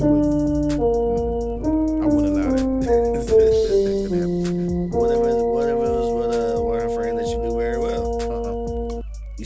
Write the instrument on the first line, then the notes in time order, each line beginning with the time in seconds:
tuba
0.00 D4
0.78 A#3
1.63 D#4
2.03 D4
2.45 C4
2.85 A#3
3.28 A3
3.68 G3
4.09 F3
4.93 A#3